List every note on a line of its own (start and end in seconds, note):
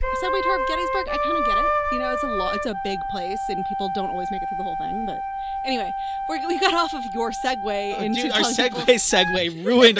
0.02 1.06 C5
1.06 2.67 D5
2.67 9.10 G5
9.10 9.37 G#5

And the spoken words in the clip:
Segway tour of Gettysburg. I kind of get it. You know, it's a lot. It's a big place, and people don't always make it through the whole thing. But anyway, we we got off of your segue Oh, into dude, our Segway people- Segway ruined